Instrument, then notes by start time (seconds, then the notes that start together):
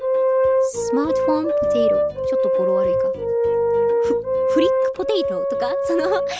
horn
0.00 C5
0.73 A#4
1.06 C5
1.43 D5
2.15 C5
3.18 A#4
4.23 C5
4.96 C#5